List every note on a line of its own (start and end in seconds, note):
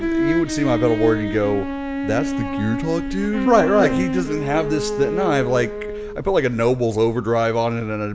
0.00 0.45 E4
0.45 1.40 D#4
1.41 3.31 C#4
3.31 4.25 C4
4.25 6.16 G#3